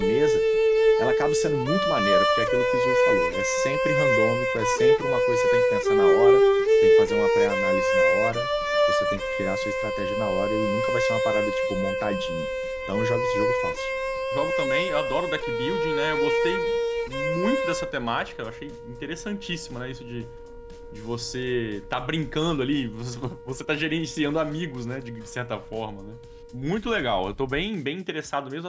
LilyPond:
\new Staff \with { instrumentName = "violin" } { \time 4/4 \tempo 4 = 72 a'2 d''4 b'4 | c''4. b'16 a'16 b'4 g'4 | a'8 ais'8 c''4 d''4 c''4~ | c''2.~ c''8 b'8~ |
b'8 c''2 ais'4.~ | ais'8 c''4 ais'2~ ais'8~ | ais'1~ | ais'1 | }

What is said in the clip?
mesa, ela acaba sendo muito maneira, porque é aquilo que o Zil falou, é sempre randômico, é sempre uma coisa que você tem que pensar na hora, você tem que fazer uma pré-análise na hora, você tem que criar sua estratégia na hora e nunca vai ser uma parada tipo montadinho. Então eu jogo esse jogo fácil. Jogo também, eu adoro deck building, né? Eu gostei muito dessa temática, eu achei interessantíssimo, né? Isso de, de você tá brincando ali, você, você tá gerenciando amigos, né? De, certa forma, né? Muito legal, eu tô bem, bem interessado mesmo.